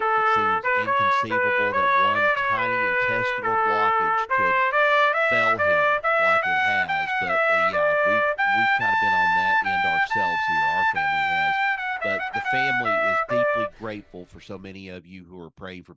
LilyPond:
\new Staff \with { instrumentName = "trumpet" } { \time 4/4 \tempo 4 = 140 a'4. b'8 cis''4 b'4 | cis''4 d''8 cis''8 b'2 | a'2 c''4 d''4 | e''4 d''4 e''4 fis''4 |
g''8 fis''8 e''4 d''4. g''8~ | g''8 a''2 g''4 a''8~ | a''4. g''2 fis''8 | e''8 fis''16 g''16 fis''4 e''4 d''4 | }